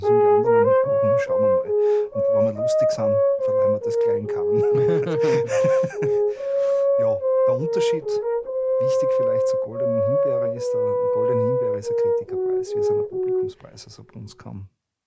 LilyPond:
\new Staff \with { instrumentName = "horn" } { \time 4/4 \tempo 4 = 142 gis'4 ais'8 c''8 cis''4 c''4 | gis'4 cis''4 dis''4 cis''4 | c''4 ais'4 gis'2 | ais'4 c''4 gis'4 cis''4~ |
cis''4 c''4 ais'4 gis'8 ais'8 | c''2. cis''4~ | cis''4 b'2. | ais'4 fis'4 gis'4 fis'4 | }